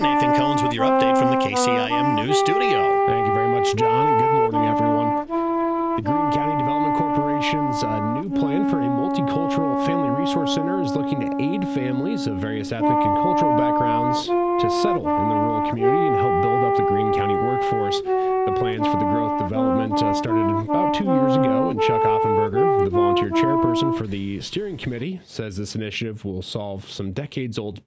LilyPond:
\new Staff \with { instrumentName = "saxophone" } { \time 4/4 \tempo 4 = 80 d'4 c'4 b8 d'8 g'4~ | g'4 a'4 d'4 e'4 | d'2. cis'4~ | cis'1~ |
cis'4 d'2 f'4 | d'4 g'2. | fis'4 d'4 c'8 d'8 e'8 d'8 | c'4 a'4 g'8 f'8 e'4 | }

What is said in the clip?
Nathan Cones with your update from the KCIM News Studio. Thank you very much, John, and good morning, everyone. The Greene County Development Corporation's uh, new plan for a multicultural family resource center is looking to aid families of various ethnic and cultural backgrounds to settle in the rural community and help build up the Greene County workforce. The plans for the growth development uh, started about two years ago, and Chuck Offenberger, the volunteer chairperson for the steering committee, says this initiative will solve some decades old